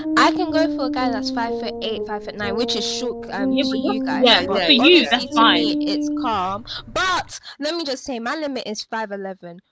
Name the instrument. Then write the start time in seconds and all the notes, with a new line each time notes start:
tuba
0.00 D#4
0.49 D4
0.98 C4
1.45 A#3
1.93 G#3
2.42 A#3
3.37 C4
4.38 C#4
5.30 D4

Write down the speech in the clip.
I can go for a guy that's five foot eight, five foot nine, which is short um Yeah, to you guys. yeah, but for you, that's fine. me, it's calm. But let me just say, my limit is five eleven.